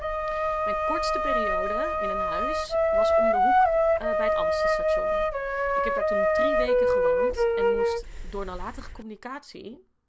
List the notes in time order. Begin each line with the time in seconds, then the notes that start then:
0.00 D#5
2.69 E5
3.33 F#5
3.65 E5
4.01 D#5
5.32 C#5
5.99 D#5
6.66 B4
7.35 A#4